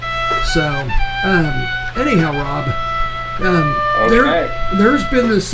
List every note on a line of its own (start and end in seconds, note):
0.01 0.47 E5
0.47 0.70 F#5
0.70 0.82 G5
0.88 0.98 A5
0.98 1.43 G5
1.43 1.92 F#5
1.94 2.18 E5
2.18 2.30 F#5
2.32 2.44 G5
2.44 3.40 E5
3.40 4.37 D5
4.37 5.34 E5